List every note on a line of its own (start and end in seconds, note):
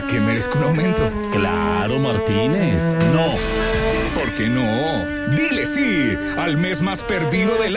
0.00 0.37 C#4
0.38 0.75 B3
0.76 1.11 A3
1.11 1.85 G#3
1.85 2.57 A3
2.57 3.31 E3
3.32 4.05 A3
4.08 6.98 D4
6.98 7.32 A#3
7.32 7.69 A3